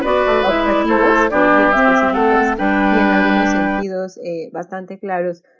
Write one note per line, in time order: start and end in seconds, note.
0.00 0.25 B3
0.00 0.46 F#4
0.00 0.85 B4
0.00 0.46 D5
0.26 0.42 A3
0.42 0.85 G#3
0.42 1.30 E4
0.42 0.64 E5
0.64 0.85 D5
0.87 1.30 A3
0.87 1.30 A4
0.87 1.29 C5
1.29 1.73 B3
1.29 1.72 D4
1.29 2.13 G4
1.29 1.71 D5
1.71 2.57 C4
1.71 2.14 C4
1.71 2.13 E5
2.13 2.57 A3
2.13 2.55 A4
2.13 2.55 F#5
2.57 3.83 G3
2.57 3.83 D4
2.57 3.83 B4
2.57 3.83 G5